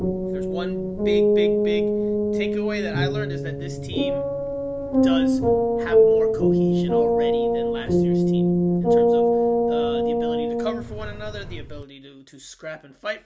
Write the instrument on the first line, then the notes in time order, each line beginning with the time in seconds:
tuba
0.00 F#3
0.97 G#3
2.93 C#3
3.96 C#4
4.92 C4
5.42 A#3
5.89 A3
6.39 F3
6.89 A#3
7.87 F3
8.83 A#3